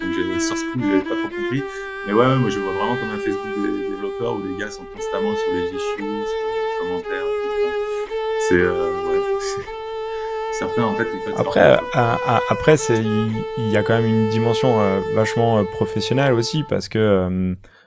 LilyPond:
\new Staff \with { instrumentName = "violin" } { \time 4/4 \tempo 4 = 115 e'4. d'8 e'8 f'8 g'4~ | g'1~ | g'4. a'4. gis'8 a'8~ | a'4. gis'2 a'8~ |
a'8 g'2 a'4.~ | a'2~ a'8 b'4.~ | b'8 a'8 gis'8 a'2~ a'8~ | a'1 | }